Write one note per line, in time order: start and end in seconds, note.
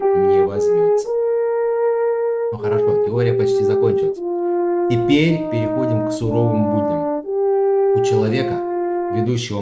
0.00 0.50 G4
0.52 1.03 G#4
1.04 2.59 A#4
2.59 3.11 G#4
3.13 4.16 G4
4.16 5.17 F4
5.17 6.20 D#4
6.20 7.24 D4
7.24 8.25 G4
8.25 9.29 F4